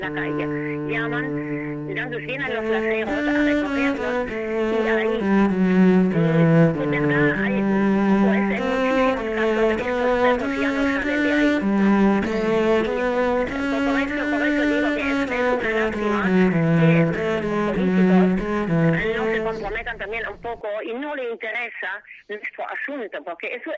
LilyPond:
\new Staff \with { instrumentName = "cello" } { \time 4/4 \tempo 4 = 98 d1 | a4 d'4 cis'8 b8 a4~ | a8 g8 fis4 e4 d4 | g2 c'4 a4 |
b4 cis'4 d'4 g4 | a4 b4 cis'4 d'4~ | d'8 cis'8 b8 a8 gis8 fis8 e4 | a8 gis8 fis4 gis8 e8 a4 | }